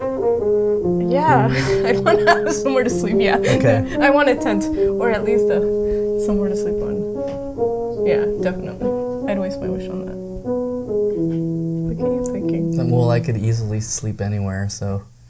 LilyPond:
\new Staff \with { instrumentName = "tuba" } { \time 4/4 \tempo 4 = 145 c'8 ais8 gis4 f4 c4 | g4 gis2 f8 g8~ | g8 c'4 d'4 dis'4 g8~ | g8 gis2.~ gis8~ |
gis4~ gis16 cis'4 ais4 gis8.~ | gis16 fis4 b4 cis'4 fis8.~ | fis4~ fis16 b4 gis8. e4~ | e4 b4 e2 | }